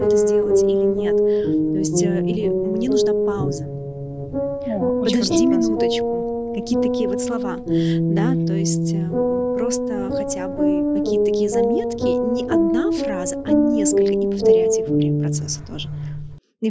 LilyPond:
\new Staff \with { instrumentName = "tuba" } { \time 4/4 \tempo 4 = 125 gis4 g4 gis4 dis4 | f4 fis4 gis4 cis4~ | cis4 cis'4 b4 e'4 | ais2 b2 |
e2. b4~ | b4 cis'4 d'4 gis4 | ais4 b4 e'4 cis'4 | d'4 g4 a4 d4 | }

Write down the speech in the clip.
это сделать или нет, то есть, э, или мне нужна пауза, О, подожди минуточку, какие-то такие вот слова, да, то есть эм, просто хотя бы какие-то такие заметки, не одна фраза, а несколько, и повторять их во время процесса тоже. Я